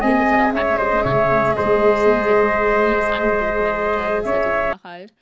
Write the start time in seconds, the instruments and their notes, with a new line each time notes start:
0.00 tuba C4, viola G#4, trumpet D#5, flute G#5
0.52 tuba C#4, trumpet C#5, flute E5
0.77 trumpet C5, flute D#5
1.03 tuba C#3, trumpet C#5, flute E5
1.54 tuba G#3, trumpet C5, flute D#5
4.22 tuba C#4, trumpet C#5, flute E5